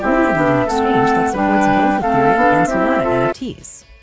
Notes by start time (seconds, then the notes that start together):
0.00 C4 E4 G4 E5
0.33 B3 D4
0.66 A3 C4 A4 F#5
1.32 G3 D4 B4 G5
2.01 A3 C4 A4 F5
2.36 B3 D4
2.65 C4 E4 G4 E5
3.01 F4 A4